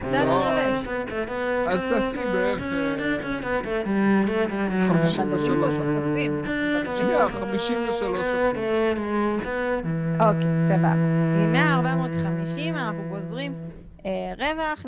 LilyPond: \new Staff \with { instrumentName = "cello" } { \time 4/4 \tempo 4 = 140 c4 c'4 b8 a8 b4 | c'4 b4 cis'4 d'8 cis'8 | b8 a8 g4 a8 g8 fis8 e8 | d2. d'4 |
b4 ais2 b4 | a4 gis4 b4 e4~ | e1~ | e1 | }